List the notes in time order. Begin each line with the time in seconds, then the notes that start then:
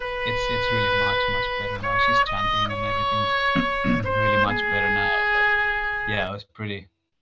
0.00 B4
1.82 C#5
2.26 D#5
2.68 C#5
4.04 C5
4.47 G#4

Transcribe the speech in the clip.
it's it's really much much better now. She's chanting and everything's really much better now. But yeah, I was pretty